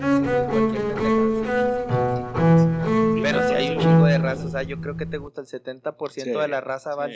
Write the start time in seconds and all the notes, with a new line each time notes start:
0.00 C#4
0.25 B3
0.51 A3
0.74 G#3
0.99 A3
1.45 B3
1.89 B2
2.37 E3
2.86 A3
3.31 B3
3.81 E3